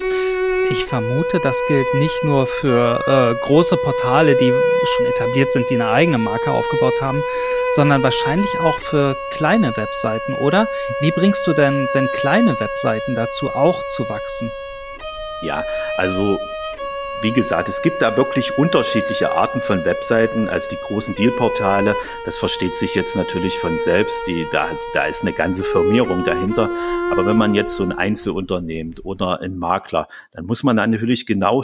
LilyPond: \new Staff \with { instrumentName = "violin" } { \time 4/4 \tempo 4 = 68 fis'4 b'2 cis''4 | b'2. ais'4 | b'4 ais'8 b'8 cis''2~ | cis''1~ |
cis''4 dis''2 cis''4~ | cis''1 | b'4 ais'2.~ | ais'4 gis'8 fis'8 f'2 | }